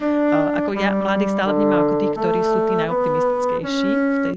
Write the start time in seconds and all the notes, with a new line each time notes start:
0.00 D4
0.74 G3
1.44 D3
2.15 A3
2.88 B3
3.62 C#4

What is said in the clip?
uh, ako ja mladých stále vnímam ako tých, ktorí sú tí najoptimistickejší v tej